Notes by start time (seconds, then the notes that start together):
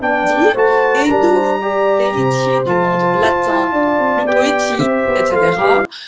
0.00 B3 D4 D5 G5
0.52 A3 F#4 C5 A5
1.04 G3 D4 A#4 A#5
1.32 C5
1.62 G4 D5
2.16 C3 C5
2.65 F3 F4 A5
3.22 F4
3.47 E4
3.72 D4 D5
3.98 C4
4.25 B3 G4 G5
4.78 C4 C5 E5
5.06 B3
5.30 A3 F4 F5
5.57 G3 G4 B4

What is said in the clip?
dire, et nous, héritiers du monde latin, plus poétique, etc.,